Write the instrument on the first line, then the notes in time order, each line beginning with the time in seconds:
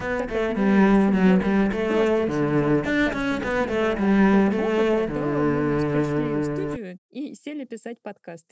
cello
0.00 B3
0.29 A3
0.55 G3
1.12 F#3
1.43 G3
1.72 A3
2.27 D3
2.84 D4
3.12 C#4
3.43 B3
3.68 A3
3.97 G3
4.51 A3
5.08 D3